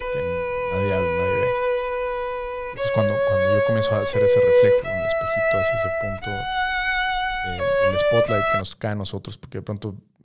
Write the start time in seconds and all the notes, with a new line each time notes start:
0.00 B4
2.76 C#5
4.12 B4
4.84 E5
6.21 F#5
7.58 C#5
7.92 D5
8.28 E5